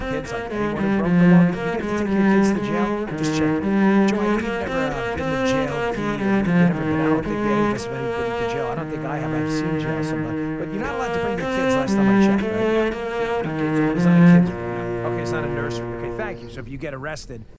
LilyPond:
\new Staff \with { instrumentName = "cello" } { \time 4/4 \tempo 4 = 116 c'8 ais8 gis8 g8 f4 ais8 gis8 | g4 gis4 dis4 g4 | gis8 ais8 c'8 ais8 c'4 ais8 gis8 | g8 f8 dis4 gis4 ais4~ |
ais4 dis2.~ | dis4 ais4 c'4 g4 | a4 ais4 dis4 f4 | ais,1 | }